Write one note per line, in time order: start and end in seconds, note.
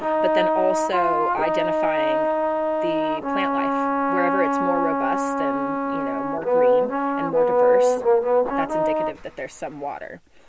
0.00 0.92 D#4
0.92 1.37 F4
1.39 3.21 D#4
3.21 6.42 C#4
6.43 6.88 B3
6.88 7.32 C#4
7.32 8.01 B3
8.01 8.22 A#3
8.22 8.44 B3
8.49 8.68 C#4
8.68 9.14 D#4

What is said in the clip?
But then also identifying the plant life. Wherever it's more robust and, you know, more green and more diverse, that's indicative that there's some water.